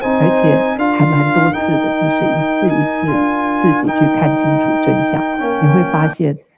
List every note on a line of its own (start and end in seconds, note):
0.00 0.76 C4
0.00 0.78 D#4
0.00 0.76 C5
0.00 0.78 G#5
0.76 1.53 D4
0.76 1.54 F4
0.76 6.13 A#4
0.76 1.53 F5
1.53 3.07 D#4
1.53 2.68 G5
2.69 3.84 G#5
3.07 3.87 D4
3.07 3.84 F4
3.87 5.38 D#4
3.87 5.40 D#4
3.87 6.13 G5
5.38 6.13 A#3
5.38 6.13 C#4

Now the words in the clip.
而且还蛮多次的，就是一次一次自己去看清楚真相，你会发现，